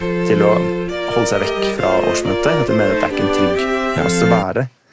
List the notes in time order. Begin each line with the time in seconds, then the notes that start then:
0.00 F3 F4 A4 C5
0.88 A#3 A#4 D5
1.31 A3 G4 D#5
1.55 G3
1.77 A3 F4 C5 F5
2.01 D#5
2.22 A#3 A#4 D5
2.65 A3 C5
2.89 D#4
3.09 B3 D4 G4 D5
3.56 C4 E5
3.98 F3 A4 F5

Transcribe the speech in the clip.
til å holde seg vekk fra årsmøtet. At hun mener at det er ikke en trygg Ja. plass å være.